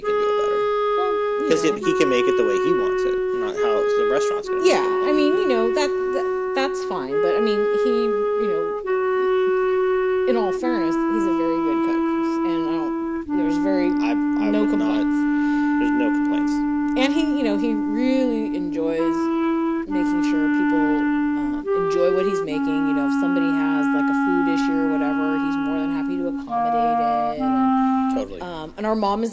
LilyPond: \new Staff \with { instrumentName = "clarinet" } { \time 4/4 \tempo 4 = 68 gis'2 fis'2 | gis'4 fis'2. | gis'2 fis'2 | e'2. d'4~ |
d'1~ | d'4. e'4 d'4.~ | d'8 g'4 cis'2~ cis'8~ | cis'2 ais4 c'4 | }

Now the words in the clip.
can do it better well, because he can make it the way he wants it, not how the restaurant's going to. Yeah, make it. I mean, you know that, that that's fine, but I mean, he, you know, in all fairness, he's a very good cook, and I don't. There's very I, I no complaints, not. There's no complaints. and he, you know, he really enjoys making sure people um, enjoy what he's making. You know, if somebody has like a food issue or whatever, he's more than happy to accommodate it, and Totally. um, and our mom is